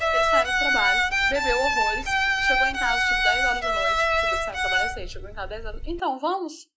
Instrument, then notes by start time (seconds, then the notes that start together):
violin
0.00 E5
0.44 F#5
1.11 G5
1.35 A5
2.05 G5
2.73 F#5
3.61 E5
4.53 F#5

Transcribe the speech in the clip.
Ele saiu do trabalho, bebeu horrores, chegou em casa, tipo, 10 horas da noite. Tipo, ele sabe trabalhar às 6, chegou em casa 10 horas. Então, vamos?